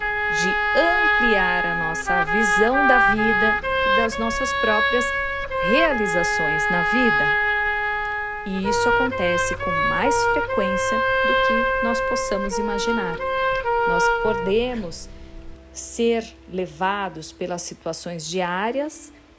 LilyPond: \new Staff \with { instrumentName = "oboe" } { \time 4/4 \tempo 4 = 132 gis'1~ | gis'8 g'8 gis'4 g'4 gis'4 | c''4 cis''2. | c''4 gis'2.~ |
gis'2. ais'4 | c''4 cis''4 ais'4 c''4~ | c''2.~ c''8 ais'8~ | ais'4 c''4 ais'2 | }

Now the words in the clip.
de ampliar a nossa visão da vida e das nossas próprias realizações na vida. E isso acontece com mais frequência do que nós possamos imaginar. Nós podemos ser levados pelas situações diárias